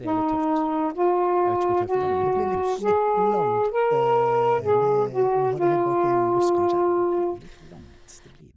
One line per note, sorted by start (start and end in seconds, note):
0.00 0.92 D#4
0.93 1.85 F4
1.85 2.77 F#4
2.80 3.70 G#4
3.70 4.61 A#4
4.61 5.07 G#4
5.10 5.55 F#4
5.55 7.39 F4